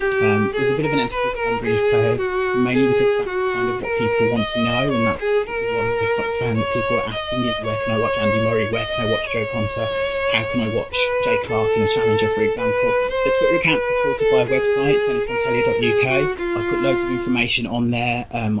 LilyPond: \new Staff \with { instrumentName = "violin" } { \time 4/4 \tempo 4 = 110 g'4 gis'8 ais'8 b'8 ais'8 gis'4 | fis'4 gis'4 fis'4 ais'4 | dis''4 cis''8 gis'8 ais'2 | cis''4 dis''4 cis''2 |
dis''4 cis''2. | b'4 a'2 b'4 | c''4 b'4 a'8 gis'4. | ais'4 gis'8 fis'8 f'2 | }